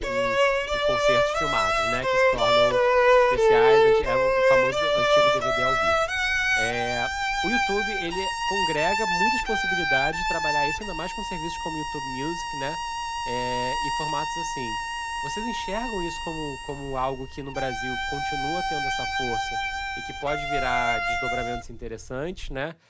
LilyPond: \new Staff \with { instrumentName = "violin" } { \time 4/4 \tempo 4 = 89 cis''4 d''4 e''4 c''8 d''8 | b'4 a'4 c''4 d''4 | e''4 fis''4 g''2 | ais''4 a''4 g''4 a''4 |
ais''1~ | ais''1~ | ais''2 g''2~ | g''2 f''2 | }